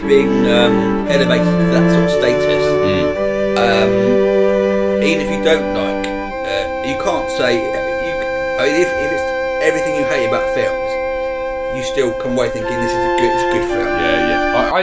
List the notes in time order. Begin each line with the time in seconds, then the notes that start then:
0.00 G3 C#4 E4 A4
1.03 F3 D4 A4 D5
1.57 E4
2.10 D3 F#4
3.14 G3 G4 B4
5.24 D4 G5
6.29 C4 E4 C5
12.61 F4 A5
13.68 D4 D5 G5